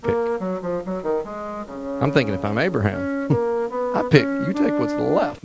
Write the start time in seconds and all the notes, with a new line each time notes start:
0.03 A#3
0.39 F#3
0.62 F3
0.85 F#3
1.02 D#3
1.24 G#3
1.66 C#3
2.90 C#4
3.29 A#3
3.69 B3
4.12 C#4
4.52 D4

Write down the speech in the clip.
pick. I'm thinking if I'm Abraham, I pick. You take what's left,